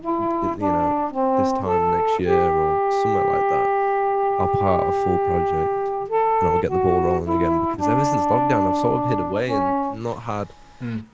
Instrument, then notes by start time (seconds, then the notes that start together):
saxophone
0.00 E4
0.57 D4
1.11 C4
1.65 A4
2.23 G4
6.08 A4
6.65 F#4
7.22 E4
7.76 D4
9.43 C#4